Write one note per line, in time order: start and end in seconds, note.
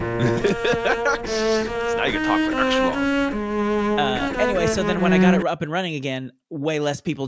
0.00 0.40 A#2
0.40 1.24 A#3
1.27 1.66 A3
1.66 2.07 A#3
2.12 2.52 D#4
2.52 2.93 C4
2.93 3.32 C#4
3.32 4.15 G#3
4.18 4.34 C#4
4.34 4.55 B3
4.56 4.77 A3
4.78 4.98 G#3
4.98 5.39 F#3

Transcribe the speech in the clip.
so now you can talk for extra long. Uh, anyway, so then when I got it up and running again, way less people